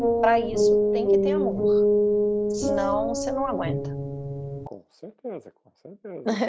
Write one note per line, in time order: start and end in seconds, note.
0.00 0.52 A#3
0.54 1.04 G#3
1.04 1.56 G3
1.57 2.61 G#3
2.61 3.64 C#4
3.64 4.67 C#3